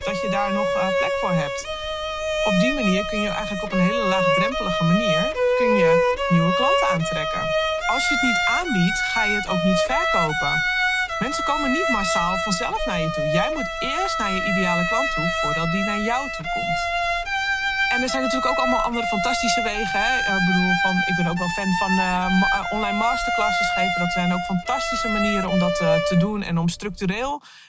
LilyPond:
\new Staff \with { instrumentName = "violin" } { \time 4/4 \tempo 4 = 73 cis''2 dis''2~ | dis''8 cis''4 dis''4 b'4 cis''8~ | cis''8 dis''4 f''4 fis''4 dis''8 | e''8 fis''4 e''2 dis''8~ |
dis''8 e''2.~ e''8 | f''4 g''4 e''4 f''4 | g''2 a''4 g''8 f''8~ | f''2 e''4 d''4 | }